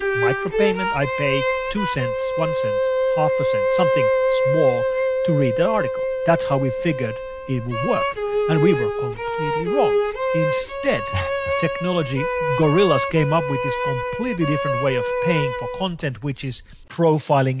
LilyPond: \new Staff \with { instrumentName = "violin" } { \time 4/4 \tempo 4 = 121 g'4 a'8 ais'8 c''4. b'8 | c''1~ | c''1~ | c''2.~ c''8 cis''8~ |
cis''8 gis'2 ais'4 gis'8~ | gis'8 c''4 cis''2~ cis''8~ | cis''8 b'4 cis''4 b'4.~ | b'4 cis''4 b'2 | }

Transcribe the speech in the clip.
micropayment, I pay two cents, one cent, half a cent, something small to read the article. That's how we figured it would work. And we were completely wrong. Instead, technology gorillas came up with this completely different way of paying for content, which is profiling